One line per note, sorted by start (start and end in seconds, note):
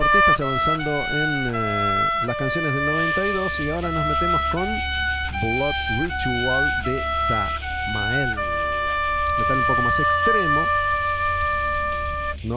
0.00 0.37 D5
0.40 0.78 E5
0.78 1.52 F#5
1.52 2.27 E5
2.27 3.79 D5
3.81 4.56 E5
4.56 5.32 F#5
5.32 6.08 G5
6.08 6.84 F#5
6.84 7.59 E5
7.61 8.36 F#5
8.36 12.35 D5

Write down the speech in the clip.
artistas y avanzando en eh, las canciones del 92 y ahora nos metemos con Blood Ritual de Samael. Metal un poco más extremo. No